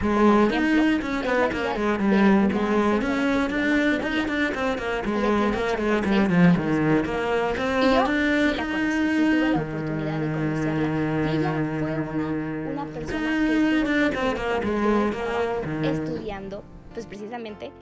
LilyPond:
\new Staff \with { instrumentName = "cello" } { \time 4/4 \tempo 4 = 119 gis4 dis'4 cis'8 b8 ais8 gis8 | g4 gis4 cis'4 d'4 | dis'8 d'8 c'8 ais8 gis4 ais8 gis8 | g8 f8 dis4 ais4 c'4 |
d'4 dis'2 dis4~ | dis1~ | dis2 dis'4. d'8 | c'8 ais8 gis4 ais4 dis4 | }